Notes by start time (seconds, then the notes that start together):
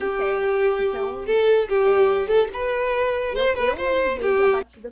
0.00 G4
1.26 A4
1.68 G4
2.27 A4
2.53 B4
3.35 C5
3.55 B4
3.77 C5
4.22 G4